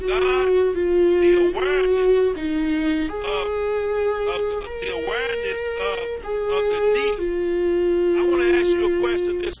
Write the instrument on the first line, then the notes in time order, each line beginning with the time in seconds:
viola
0.00 F#4
0.74 F4
1.55 F#4
2.36 D#4
3.09 G#4
4.65 A#4
6.23 G#4
7.18 F4